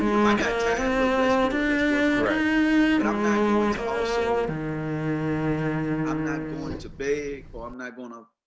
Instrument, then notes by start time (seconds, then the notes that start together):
cello
0.00 G#3
0.40 A#3
0.77 C4
1.51 D4
2.27 D#4
3.01 G#3
3.76 A#3
4.48 D#3